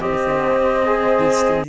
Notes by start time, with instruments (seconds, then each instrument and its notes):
0.00 cello C4, trombone G4, horn C5, flute D#5
0.85 trombone G#4